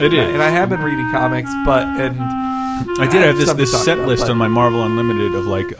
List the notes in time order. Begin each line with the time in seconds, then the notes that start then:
0.00 F4
0.71 D#4
1.41 C#4
2.16 C4
2.84 F4
3.56 F#4
4.30 F4